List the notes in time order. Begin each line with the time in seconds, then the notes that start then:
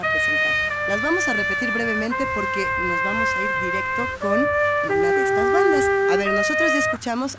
0.02 D#5
0.69 D5
2.10 C5
4.21 D5
4.89 G4
6.24 D#5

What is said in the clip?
a presentar. Las vamos a repetir brevemente porque nos vamos a ir directo con una de estas bandas. A ver, nosotros ya escuchamos